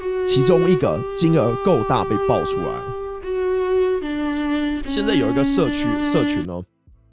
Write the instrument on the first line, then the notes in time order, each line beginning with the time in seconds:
viola
0.00 F#4
0.81 G4
3.23 F#4
4.01 D4
4.85 C#4
5.64 D4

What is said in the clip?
其中一个金额够大被爆出来。现在有一个社区社群哦，